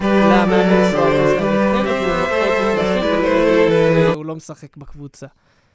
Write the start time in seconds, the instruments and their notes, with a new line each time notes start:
0.00 cello G3, viola G4, violin B4 D5
0.45 cello F#3, viola A4, violin A4
0.69 violin B4
0.91 cello D3, viola G4, violin C5
1.16 viola F#4
1.38 cello G3, viola G4, violin B4
1.85 cello C4, violin C5 E5
2.08 cello B3
2.29 cello A3, viola A4
2.53 cello G3
2.76 cello F#3, violin D5
2.99 cello G#3, viola E4, violin B4
3.22 cello A3, violin C5
3.45 violin A4
3.67 cello E3, violin B4
3.92 violin G#4
4.06 viola D4